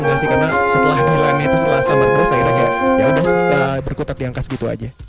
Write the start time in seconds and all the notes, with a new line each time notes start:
0.00 A#3 C#4 A#4 G5
0.27 C4 D#4
0.47 C#4 F4 G#4 F5
0.72 C4
0.95 A#3 C#5 G5
1.39 C4 E4 C5
1.63 A#3
1.86 G#3 F4 G#5
2.31 A#3 C#5 G5
2.79 C4 C5
3.01 E4
3.22 F3 G#4 F5